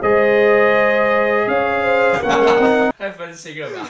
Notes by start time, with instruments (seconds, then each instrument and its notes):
0.00 tuba G#3, trombone G#4, horn C5, trumpet D#5
1.47 tuba C#4, horn C#5, trumpet F5
1.82 horn C5
2.19 tuba A#3, trombone C#4, horn A#4, trumpet F#5
2.58 tuba C4, trombone D#4